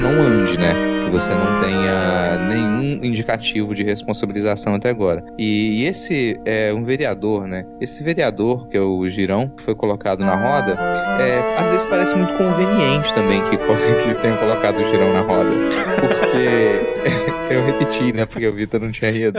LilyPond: <<
  \new Staff \with { instrumentName = "clarinet" } { \time 4/4 \tempo 4 = 106 ais'4 dis''4 f''4 fis''4~ | fis''4 f''2.~ | f''1~ | f''1~ |
f''2 g''4 f''4 | e''4 f''8 e''2~ e''8 | d''4 e''4 cis''4 a'8 b'8 | cis''4 b'2 cis''4 | }
  \new Staff \with { instrumentName = "viola" } { \time 4/4 f'4 ais'4 c''8 d''8 dis''4 | ais'1~ | ais'1~ | ais'1~ |
ais'2. a'8 b'8 | cis''4 d''2 cis''4 | a'4 b'4 a'4 e'4 | a'2 b'4. a'8 | }
  \new Staff \with { instrumentName = "cello" } { \time 4/4 d'4 dis'4 gis4 ais4 | dis'4 d'2.~ | d'1~ | d'1~ |
d'1 | a'2 b'4 a'8 g'8 | fis'4 e'2 cis'4 | fis'2 e'2 | }
  \new Staff \with { instrumentName = "bassoon" } { \time 4/4 gis4 g4 f4 dis8 f8 | fis8 gis8 ais2.~ | ais1~ | ais1~ |
ais2 g4 f8 g8 | a4 d'4 g4 a4 | d4 gis4 a4. gis8 | fis8 e8 dis4 gis8 e8 a4 | }
>>